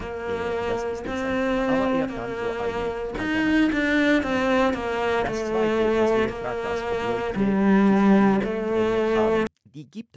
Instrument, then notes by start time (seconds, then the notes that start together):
cello
0.00 A#3
1.07 C4
2.09 A#3
3.18 D#4
3.72 D4
4.22 C4
4.73 A#3
5.26 A3
6.29 A#3
7.35 G3
8.44 A3